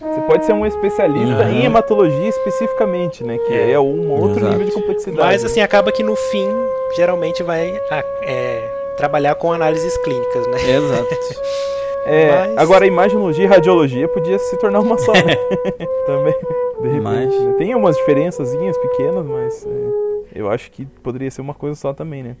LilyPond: \new Staff \with { instrumentName = "horn" } { \time 4/4 \tempo 4 = 95 dis'4 gis'4. cis''8 c''4~ | c''4 ais'4 gis'2 | ais'4 c''2. | cis''2. b'4~ |
b'2 cis''2 | b'4 ais'4 b'2~ | b'4 c''4 b'8 a'8 g'4 | c''4 b'4. a'8 gis'4 | }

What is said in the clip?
Você pode ser um especialista uhum. em hematologia especificamente, né? Que é, é um outro Exato. nível de complexidade. Mas assim, acaba que no fim, geralmente vai é, trabalhar com análises clínicas, né? Exato. É, Mas... Agora, imaginologia e radiologia podia se tornar uma só, né? Também, de repente. Mas... Né? Tem umas diferenças pequenas, mas... É eu acho que poderia ser uma coisa só também, né?